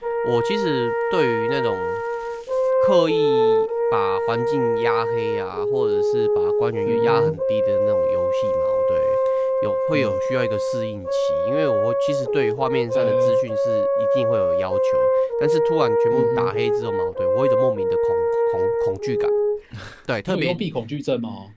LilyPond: \new Staff \with { instrumentName = "horn" } { \time 4/4 \tempo 4 = 98 ais'1 | c''4 a'4 ais'2~ | ais'4 gis'2 ais'4 | c''1~ |
c''2 cis''2 | gis'8 ais'8 c''4 cis''2 | c''4 ais'2 gis'8 ais'8 | c''4 ais'2 gis'4 | }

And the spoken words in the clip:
我其实对于那种刻意。把环境压黑啊，或者是把光源又压很低的那种游戏嘛，嗯、对，有会有需要一个适应期，嗯、因为我其实对于画面上的资讯是一定会有要求，对但是突然全部打黑之后嘛，对我有一种莫名的恐恐恐惧感，对， 特别幽闭恐惧症吗？